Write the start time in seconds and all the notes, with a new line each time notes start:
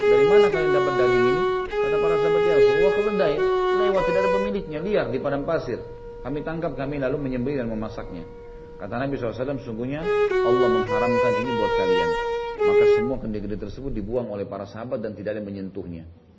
0.00 G#4
0.52 F#4
1.70 G#4
3.37 F#4
3.95 B4
4.52 A#4
10.02 G#4
10.30 F#4
10.87 B4
11.43 A#4
12.57 G#4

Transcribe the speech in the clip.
Dari mana kalian dapat daging ini? Kata para sahabat ya Rasulullah keledai lewat tidak ada pemiliknya liar di padang pasir. Kami tangkap kami lalu menyembelih dan memasaknya. Kata Nabi SAW sungguhnya Allah mengharamkan ini buat kalian maka semua kendi-kendi tersebut dibuang oleh para sahabat dan tidak ada yang menyentuhnya.